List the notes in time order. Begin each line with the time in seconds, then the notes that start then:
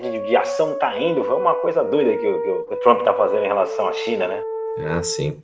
0.00 C#5
0.89 B4
1.77 A#4
2.67 B4
3.58 A4